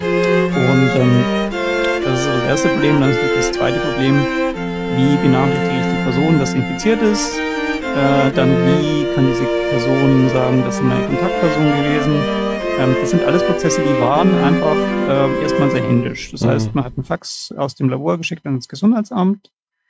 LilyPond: <<
  \new Staff \with { instrumentName = "violin" } { \time 4/4 \tempo 4 = 119 c''4 f''4 dis''4 f''4 | g''2 f''4 g''4~ | g''4 f''2.~ | f''2~ f''8 g''4 f''8~ |
f''8 dis''4 d''2~ d''8~ | d''4. dis''8 f''2 | dis''2 d''4 c''4 | d''2 c''2 | }
  \new Staff \with { instrumentName = "violin" } { \time 4/4 gis'4 cis''2 c''4 | d''4 c''8 ais'8 a'4 d''4 | c''4 a'2.~ | a'4. ais'2 c''8~ |
c''8 a'4 ais'2~ ais'8~ | ais'2 c''4 d''4~ | d''4 c''4 g'2 | gis'4 g'8 f'8 e'2 | }
  \new Staff \with { instrumentName = "viola" } { \time 4/4 f'8 fis'8 gis'4 ais'4 f'4~ | f'4 e'4 f'2 | e'4 c'2.~ | c'4. d'4 dis'8 d'8 c'8~ |
c'8 f'2.~ f'8~ | f'4 g'4 f'8 dis'8 d'8 c'8 | ais4 f'2 dis'4 | c'4 b4 g2 | }
  \new Staff \with { instrumentName = "cello" } { \time 4/4 f2 g4 a4 | ais4 c'4 d'8 c'8 ais4 | c'4 f2.~ | f4. ais4 dis'4 a8~ |
a8 f4 ais2~ ais8 | a4 g4 a4 ais8 a8 | g4 a4 b4 c'4 | f4 g4 c2 | }
>>